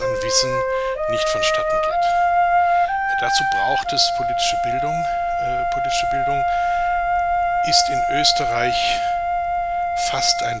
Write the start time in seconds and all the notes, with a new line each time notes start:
0.00 C5
0.95 D#5
1.90 F5
2.86 G5
3.84 F5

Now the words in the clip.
an Wissen nicht vonstatten geht. Dazu braucht es politische Bildung. Äh, politische Bildung ist in Österreich fast ein